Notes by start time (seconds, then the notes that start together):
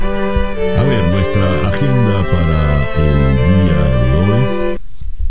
0.00 G3 G4 B4 D5
0.54 F#3 A4
0.85 B4
1.09 D3 G4 C5
1.41 F#4
1.68 G3 G4 B4
2.21 C4 C5 E5
2.53 B3
2.78 A3 A4
3.08 G3
3.36 F3 D5
3.91 G3 G4
4.23 B4
4.47 F4